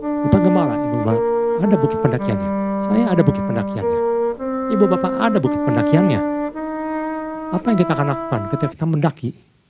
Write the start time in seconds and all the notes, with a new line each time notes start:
0.00 D4
1.08 A#3
1.61 A3
2.18 G3
3.79 A#3
4.37 C4
5.42 D4
6.54 D#4
7.63 E4